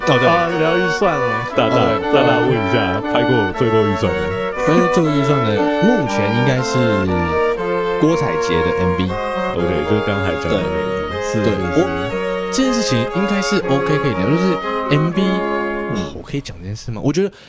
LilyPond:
<<
  \new Staff \with { instrumentName = "oboe" } { \time 4/4 \tempo 4 = 119 d''4 fis''4 d''4 e''4 | fis''4 g''4 fis''4 e''4 | fis''8 e''8 d''4 e''4 fis''4 | g''4 f''4 d''4 c''4 |
cis''2 dis''4 f''4~ | f''4 dis''2 f''8 fis''8 | dis''2 f''4 cis''4 | dis''2 cis''2 | }
  \new Staff \with { instrumentName = "violin" } { \time 4/4 b'4 cis''4 b'4 a'4~ | a'2. cis''4~ | cis''4 b'4 a'2 | ais'4 c''4 ais'4 a'4 |
ais'2 c''4 cis''4~ | cis''2 c''4 cis''4~ | cis''4 c''4 cis''4 gis'4 | ais'4 gis'8 fis'8 f'2 | }
  \new Staff \with { instrumentName = "trombone" } { \time 4/4 fis'2. e'4 | d'4 e'4 d'4 a'4 | ais'4 fis'4 e'4 d'4~ | d'4 c'4 d'8 dis'8 f'4~ |
f'2 fis'4 gis'4~ | gis'4 ais'4 gis'2 | ais'4 gis'2 cis'4~ | cis'4 c'4 gis2 | }
  \new Staff \with { instrumentName = "bassoon" } { \time 4/4 b4 ais4 b4 cis'4 | d'4 cis'4 d'4 a4 | fis4 b4 cis'4 d'4 | g4 a4 ais4 f4 |
ais2 gis8 fis8 f8 dis8 | cis4 fis4 gis4 cis'4 | fis4 gis4 cis4 f4 | fis4 gis4 cis2 | }
>>